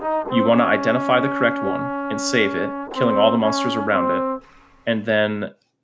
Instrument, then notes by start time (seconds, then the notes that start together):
trombone
0.00 D#4
0.28 C4
0.51 C#4
2.94 C4
3.40 C#4
3.90 C4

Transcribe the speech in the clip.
you want to identify the correct one and save it, killing all the monsters around it and then